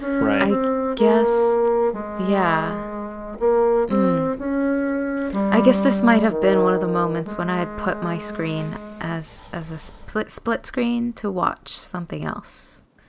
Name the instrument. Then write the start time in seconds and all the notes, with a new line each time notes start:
bassoon
0.00 C#4
0.48 C4
0.97 A#3
1.93 G#3
3.39 A#3
3.89 C4
4.38 C#4
5.32 G3
6.28 D#3
7.24 G#3